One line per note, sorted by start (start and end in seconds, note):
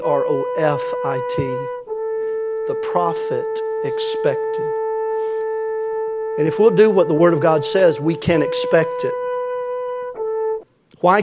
0.00 1.85 B4
1.87 8.30 A4
8.30 10.15 B4
10.15 10.62 A4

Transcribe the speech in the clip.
R O F I T. The profit expected. And if we'll do what the Word of God says, we can expect it. Why